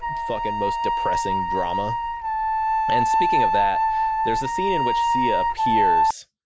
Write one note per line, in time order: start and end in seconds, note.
0.00 2.22 A#5
2.22 4.42 A5
4.42 5.53 A#5
5.57 6.11 A5